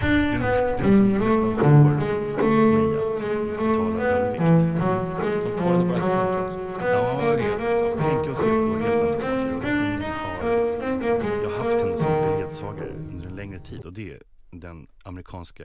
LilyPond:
\new Staff \with { instrumentName = "double bass" } { \time 4/4 \tempo 4 = 150 d'4 b4 g4 a4 | d4 gis4 a2 | gis4 a4 b4 e4 | fis4 gis4 f4 fis4~ |
fis4 b4 ais8 gis8 ais4 | dis4 a4 ais4 c'4 | d'4 dis'4 ais4 c'8 ais8 | gis4 ais4 dis2 | }